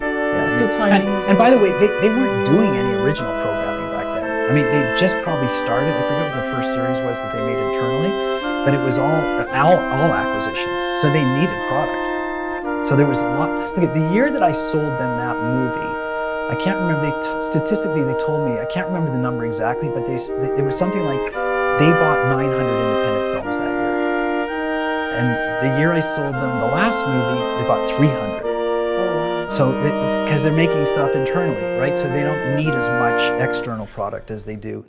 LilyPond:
<<
  \new Staff \with { instrumentName = "clarinet" } { \time 4/4 \tempo 4 = 57 d''2. e''4 | c''4 d''4 e''2 | f''4 g''4 a''2 | f''4 g''2.~ |
g''1~ | g''16 f''4 dis''4 f''4 g''8.~ | g''4 f''4 dis''4 d''4 | dis''4 d''8 c''4. ais'4 | }
  \new Staff \with { instrumentName = "oboe" } { \time 4/4 a'4 b'2. | a'4 g'2 c''4~ | c''8 b'8 c''2. | ais'1~ |
ais'2.~ ais'8. c''16~ | c''16 d''4 c''4 ais'4.~ ais'16~ | ais'4 c''2 ais'4~ | ais'2~ ais'8 a'8 f'4 | }
  \new Staff \with { instrumentName = "horn" } { \time 4/4 fis'2 g'4 e'4~ | e'4 d'4 c'4 g'4 | f'4 e'4 f'2~ | f'4 dis'2.~ |
dis'2~ dis'8. f'8 g'8 gis'16~ | gis'16 g'2 f'4 dis'8.~ | dis'4 c'2 f'4 | dis'4 g'4 f'8. dis'16 d'4 | }
  \new Staff \with { instrumentName = "bassoon" } { \time 4/4 d'4 b4 g4 gis4 | a4 b4 c'2 | d'4 c'4 f'4 dis'4 | d'4 dis'2.~ |
dis'8 dis2~ dis8. dis'8.~ | dis'16 b4 c'4 d'4 dis'8.~ | dis'4 a2 ais4 | g4 dis4 f4 ais,4 | }
>>